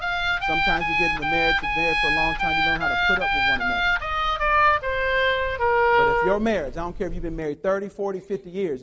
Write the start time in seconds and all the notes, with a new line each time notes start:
0.00 F5
0.40 G5
0.79 G#5
1.21 G5
1.62 G#5
2.39 G5
2.79 F5
3.20 G5
3.59 F5
4.00 D#5
4.39 D5
4.82 C5
5.59 A#4